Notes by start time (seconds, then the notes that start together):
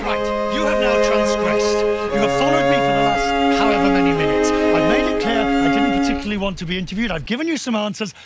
0.00 G#3 G#4 C5 D#5
2.09 C#3 C#5 F5
3.12 C#4 G#4
4.14 C4 D#4 D#5
5.21 C#4 F5